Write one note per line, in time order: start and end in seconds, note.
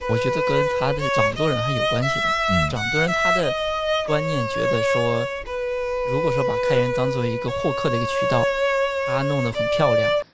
0.01 0.99 B4
0.99 1.33 C#5
1.36 2.02 D#5
2.02 2.70 E5
2.76 3.07 F#5
3.07 3.41 E5
3.42 4.07 D#5
4.07 5.44 C#5
5.45 7.47 B4
7.47 9.52 C#5
9.54 10.22 D5